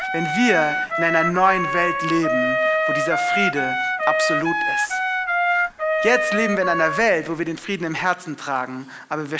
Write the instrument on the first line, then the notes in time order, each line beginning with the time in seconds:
trumpet
0.00 F#5
0.89 E5
1.34 C#5
2.22 D#5
3.10 F5
3.55 F#5
3.98 D#5
4.44 G#5
4.89 F#5
5.27 F5
5.78 D#5
6.60 C#5